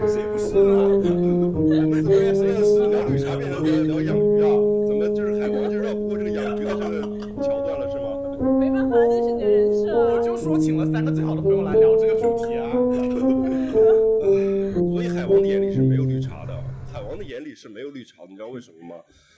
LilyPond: \new Staff \with { instrumentName = "tuba" } { \time 4/4 \tempo 4 = 118 gis4 g4 f4 dis4 | g4 gis4 cis4 dis4 | gis1~ | gis2~ gis8 cis'4.~ |
cis'8 c'4 ais4 gis4 ais8~ | ais8 dis2 g8 a4 | ais4 b4 c'4 a4 | g4 f4 g4 c4 | }